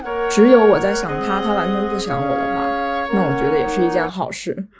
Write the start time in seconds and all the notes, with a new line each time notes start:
0.00 A#3 A#4 C#5 F#5
1.04 C4 G#4 D#5
2.05 C#4 C#5 F5
3.07 A#3 C#4 F#5
3.60 D#4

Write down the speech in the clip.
只有我在想它，它完全不想我的话。那我觉得也是一件好事。